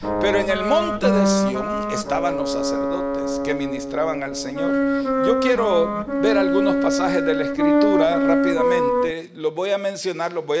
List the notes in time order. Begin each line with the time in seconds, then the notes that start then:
0.02 G#2
0.47 G#3
1.01 G3
1.52 G#3
2.04 C#3
4.53 C#4
5.03 C4
5.54 G#3
6.06 C#4
7.57 D4
8.09 C#4
8.55 B3